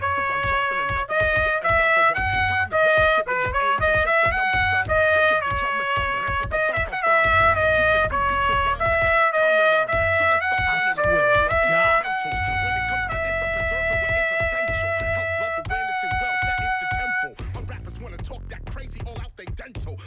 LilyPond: \new Staff \with { instrumentName = "trumpet" } { \time 4/4 \tempo 4 = 111 cis''2 dis''4 e''4 | fis''4 dis''4 b'8 cis''8 dis''8 e''8 | fis''4 dis''4 cis''2 | dis''8 e''16 fis''16 e''4 dis''4 cis''4~ |
cis''16 e''4 dis''4 e''4 fis''8.~ | fis''16 d''4 e''4 fis''4.~ fis''16~ | fis''16 e''2.~ e''8.~ | e''4 fis''2. | }